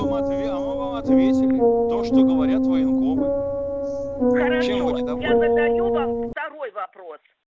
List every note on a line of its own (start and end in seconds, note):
0.00 1.05 C#4
1.07 1.58 C4
1.58 2.10 A#3
2.10 3.15 C4
3.17 4.19 C#4
4.19 5.24 B3
5.26 6.32 A#3